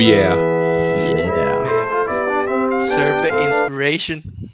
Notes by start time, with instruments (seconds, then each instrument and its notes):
0.00 tuba E3, trombone B3, horn G#4, trumpet E5
1.26 tuba G#3, trombone E4, horn B4
1.66 tuba A3, horn A4, trumpet C5
1.91 trombone F4
2.06 tuba B3, trombone E4, horn G4, trumpet D5
2.28 trombone D4
2.46 trombone C4, tuba C4, trumpet E5
2.70 trumpet F5
2.87 tuba B3, trombone D4, trumpet G5
3.29 tuba A3, trombone C4, horn A4, trumpet F5
3.49 trombone D4, horn B4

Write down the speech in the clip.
yeah. Yeah. Yeah. Serve the inspiration.